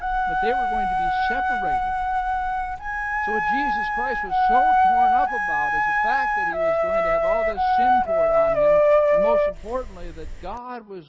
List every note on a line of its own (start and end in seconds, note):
0.00 2.77 F#5
2.79 4.27 G#5
4.27 5.26 F#5
5.26 6.52 G#5
6.52 7.53 E5
7.54 8.04 F#5
8.05 8.54 E5
8.54 9.55 D5